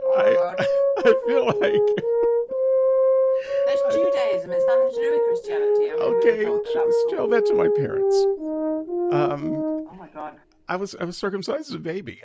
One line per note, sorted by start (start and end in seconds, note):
0.00 0.49 C5
0.50 0.99 C#5
1.00 1.22 C5
1.22 1.46 A#4
1.49 1.98 G#4
1.98 2.47 A#4
2.48 3.45 C5
3.45 4.44 C#5
4.47 4.92 C5
4.92 5.42 A#4
5.44 5.89 G#4
5.89 6.39 A#4
6.39 6.64 G#4
6.66 7.15 A#4
7.16 7.88 G#4
7.88 8.37 G4
8.37 8.86 D#4
8.87 9.36 F4
9.39 9.89 D#4